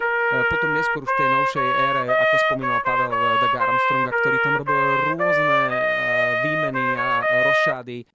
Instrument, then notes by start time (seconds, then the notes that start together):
trumpet
0.00 A#4
1.06 C5
1.54 C#5
2.07 D#5
2.61 C#5
2.84 C5
3.10 C#5
3.59 C5
4.11 A#4
4.66 C5
5.18 D5
5.69 D#5
6.73 C5
6.96 C#5
7.21 D#5